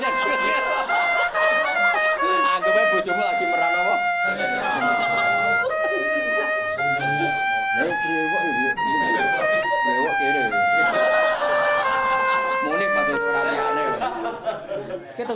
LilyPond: \new Staff \with { instrumentName = "trumpet" } { \time 4/4 \tempo 4 = 137 c''2 f''4 dis''8. fis''16 | f''8 dis''8 cis''4 dis''4 f''4~ | f''2 fis''8 gis''8 f''4~ | f''4 dis''2~ dis''8 f''8 |
g''2 gis''2 | ais''4 g''8 dis''8 ais''4 g''4 | f''4 dis''4 d''4 c''4~ | c''4 d''4 ais'4 a'4 | }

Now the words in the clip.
yang. Anggap aja bojomu lagi meran apa? Nek brewok itu ya. Brewok kere. Munik maksudnya ora liyane. Kita